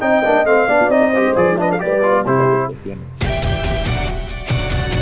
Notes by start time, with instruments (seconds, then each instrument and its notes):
0.00 tuba C4, trombone D#4, horn D#5, trumpet G5
0.23 tuba A#3, trombone D4
0.44 tuba A3, trombone C4, trumpet F5
0.67 tuba B3, trombone D4, horn D5
0.88 tuba C4, trombone D#4, trumpet D#5
1.11 trombone G4, horn C5
1.35 tuba F3, trombone G#4, trumpet D5
1.57 trombone D4, horn B4, trumpet D#5
1.70 horn A4, trumpet F5
1.79 tuba G3, trombone G4, horn B4, trumpet D5
2.02 trombone F4
2.26 tuba C3, trombone E4, horn G4, trumpet C5